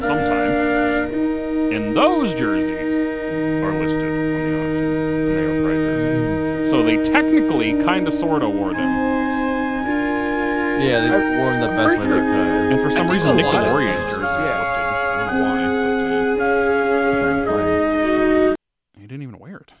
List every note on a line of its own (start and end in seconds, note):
0.00 1.09 A#3
0.00 1.10 D4
0.00 8.73 A#4
0.00 1.07 F5
1.07 3.28 D#4
1.07 9.85 D#4
1.07 8.71 G5
3.28 6.55 D#3
6.55 7.64 D#4
7.66 8.75 D4
8.71 9.82 C5
8.71 10.89 G#5
8.77 9.83 C4
9.82 10.92 D4
9.82 10.92 F4
9.82 12.01 A#4
10.92 13.10 D#4
10.92 12.01 D#4
10.92 12.01 G5
12.01 13.10 C4
12.01 13.09 G#4
12.01 14.21 G#5
13.09 14.18 G#3
13.09 16.38 G#4
13.09 14.18 C5
14.18 15.27 C#4
14.18 15.28 C#5
14.18 15.27 F5
15.27 16.34 C4
15.27 18.01 G#4
15.27 16.36 F#5
16.34 17.43 C#4
16.34 17.47 C#4
16.34 17.45 F5
17.45 18.55 G#3
17.45 18.55 D#4
17.45 18.55 D#5
18.02 18.55 F#4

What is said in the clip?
sometime. And those jerseys are listed on the auction, and they are Pride jerseys. Mm. So they technically kind of sort of wore them. Yeah, they I- wore them the I'm best way sure- they could. And for some think reason, Nick lot of Deslauriers' them- jersey yeah. is listed. I don't know why, but uh, He's not even playing. he didn't even wear it.